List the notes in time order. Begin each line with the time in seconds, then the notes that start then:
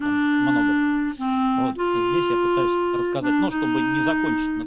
0.00 D4
1.17 C4
1.75 F4
3.20 D4
3.48 D#4